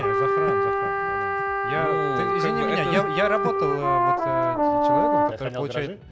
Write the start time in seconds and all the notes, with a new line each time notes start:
0.00 G4
3.80 F4
4.18 E4
4.55 D4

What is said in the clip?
Не-не, захран, захран, нормально. Я, Ну, ты извини меня, я, я работал э, вот человеком, который получает...